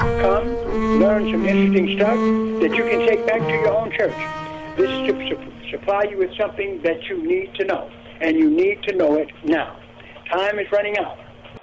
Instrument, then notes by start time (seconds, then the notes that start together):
double bass
0.00 A#3
0.71 A3
1.39 G3
2.03 A3
2.73 A#3
3.40 D#3
4.08 D#4
4.76 C4
5.44 A#3